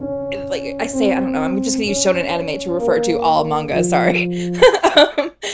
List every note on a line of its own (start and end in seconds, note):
0.00 0.92 C#4
0.92 1.85 C4
1.86 2.78 C#4
2.78 3.70 A#3
3.71 4.64 F3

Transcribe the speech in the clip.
like I say, I don't know. I'm just gonna use shonen anime to refer to all manga. Sorry, um,